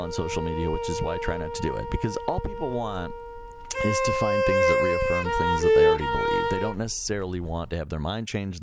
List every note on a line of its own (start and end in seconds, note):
0.00 3.74 A#4
3.74 5.24 C5
5.24 5.61 A#4
5.61 5.98 A4
5.99 6.74 A#4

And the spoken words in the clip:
on social media, which is why I try not to do it, because all people want is to find things that reaffirm things that they already believe. They don't necessarily want to have their mind changed.